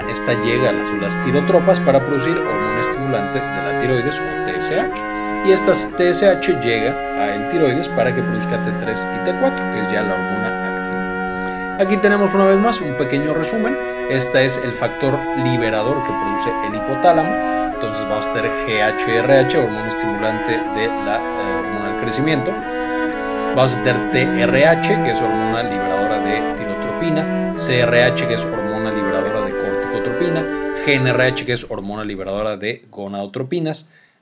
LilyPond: <<
  \new Staff \with { instrumentName = "flute" } { \time 4/4 \tempo 4 = 61 c''4 cis''4 dis''4 f''4 | fis''2 f''2 | gis''4 fis''2.~ | fis''4 dis''2 gis''4 |
a''4 gis''8 fis''8 e''4 fis''4 | gis''2 fis''2~ | fis''4 g''4 fis''4 e''4 | d''4 c''4 b'4 a'4 | }
  \new Staff \with { instrumentName = "trumpet" } { \time 4/4 gis'2 ais'8 c''8 cis''4~ | cis''4 c''4 gis'2~ | gis'4 ais'2. | cis''4 b'2. |
cis''4 dis''4 cis''4. b'8~ | b'4 cis''2 b'4~ | b'1 | gis'4 a'4 g'2 | }
  \new Staff \with { instrumentName = "cello" } { \time 4/4 dis'4 f'4 fis'4 gis'4 | fis'4 dis'4 cis'2~ | cis'1 | fis'2. e'4~ |
e'4 dis'4 gis'4 fis'4 | e'2. dis'8 cis'8 | dis'4 e'4 d'4 e'4~ | e'4. d'16 c'16 d'2 | }
  \new Staff \with { instrumentName = "cello" } { \time 4/4 gis4 f4 dis4 cis4 | dis4 gis4 cis'2 | f4 fis2. | ais4 b2 e'4 |
cis'4 c'4 cis'4 dis'4 | e'8 dis'8 cis'8 b8 a4 b8 a8 | gis8 fis8 e8 a8 b8 a8 gis8 fis8 | e4 a4 b8 c'8 d'4 | }
>>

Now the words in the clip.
Esta llega a las tirotropas para producir hormona estimulante de la tiroides o TSH. Y esta TSH llega a el tiroides para que produzca T3 y T4, que es ya la hormona activa. Aquí tenemos una vez más un pequeño resumen. Este es el factor liberador que produce el hipotálamo. Entonces vamos a tener GHRH, hormona estimulante de la eh, hormona del crecimiento. Vamos a tener TRH, que es hormona liberadora de tirotropina, CRH, que es hormona liberadora de corticotropina, GNRH, que es hormona liberadora de gonadotropinas.